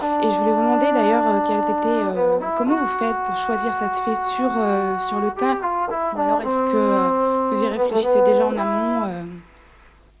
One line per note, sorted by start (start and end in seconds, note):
0.00 2.14 D4
2.14 2.40 B3
2.40 2.67 E4
2.68 5.36 F#4
5.36 5.62 G4
5.62 5.88 F4
5.90 6.15 E4
6.15 6.42 D4
6.43 7.75 C4
7.75 7.88 B3
7.91 8.01 A3
8.01 8.54 B3
8.56 9.09 E4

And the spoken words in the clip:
Et je voulais vous demander d'ailleurs quelles étaient, comment vous faites pour choisir Ça se fait sur, le tas? Ou alors est-ce que vous y réfléchissez déjà en amont